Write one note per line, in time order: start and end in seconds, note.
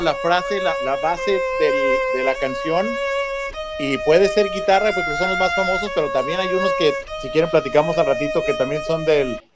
0.00 1.16 C#5
1.16 2.34 C5
2.34 3.52 C#5
3.53 4.70 D#5
4.70 5.85 F5
5.85 7.03 C#5
7.07 9.40 D#5